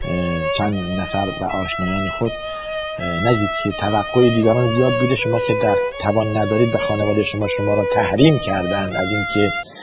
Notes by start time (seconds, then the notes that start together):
0.01 C#5
0.72 D#5
1.49 E5
2.25 D#5
2.99 E5
3.69 D#5
4.42 C#5
5.18 B4
5.91 C#5
7.41 B4
8.17 D#5
8.90 F5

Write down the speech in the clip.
چند نفر و آشنایان خود نگید که توقع دیگران زیاد بوده. شما که در توان ندارید به خانواده شما شما را تحریم کردن از اینکه